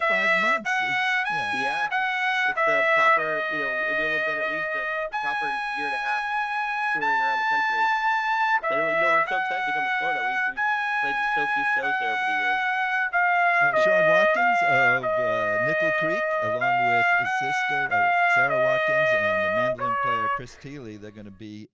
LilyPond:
\new Staff \with { instrumentName = "trumpet" } { \time 4/4 \tempo 4 = 94 e''4 fis''4 gis''4 fis''4 | e''4 dis''2. | gis''2. a''4~ | a''4. e''4 fis''4.~ |
fis''8 gis''2 fis''4.~ | fis''8 f''4 dis''4 f''4 dis''8~ | dis''2 f''4 fis''4 | f''4 dis''2 cis''4 | }